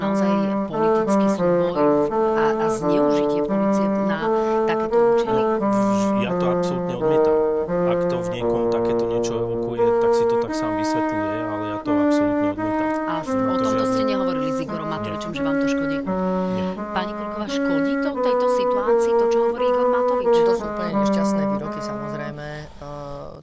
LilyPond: \new Staff \with { instrumentName = "bassoon" } { \time 4/4 \tempo 4 = 86 g4 a8 g8 f8 d8 a4 | d4 g4 a4 ais8 a8 | g4 f4 dis4 f4 | ais,2 ais4 dis'4~ |
dis'4 d'4 dis'4 c'4~ | c'4 gis4 cis'4 fis4 | gis4 cis'4 b4 ais4 | b4 ais8 gis8 g4 gis4 | }